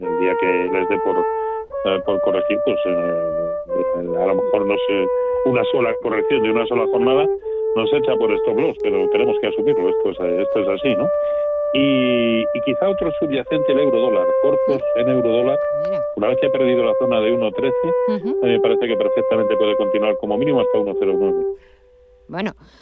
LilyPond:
\new Staff \with { instrumentName = "horn" } { \time 4/4 \tempo 4 = 89 ais'4 a'4. cis''8 d''4~ | d''4. c''8 b'2~ | b'4 a'4 g'4 a'4~ | a'4 gis'4 a'4 cis''4 |
d''1 | c''2 d''2 | c''2 b'4 g'4 | c''2 b'4 g'4 | }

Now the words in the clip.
El día que les dé por eh, por corregir, pues eh, a lo mejor no sé, una sola corrección de una sola jornada nos echa por stop loss, pero tenemos que asumirlo, esto es, esto es así, ¿no? Y, quizá otro subyacente, el euro dólar, cortos en euro dólar, una vez que ha perdido la zona de 1.13, a mí me parece que perfectamente puede continuar como mínimo hasta 1.09. Bueno,